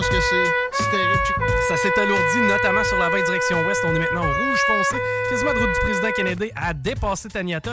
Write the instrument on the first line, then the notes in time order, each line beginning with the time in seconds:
trumpet
0.00 B4
0.72 C#5
1.40 B4
4.21 C#5
4.92 B4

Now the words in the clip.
Est-ce que c'est si terrible, Chico? Ça s'est alourdi, notamment sur la 20 direction ouest. On est maintenant au rouge foncé. Quasiment de route du président Kennedy à dépasser Taniata.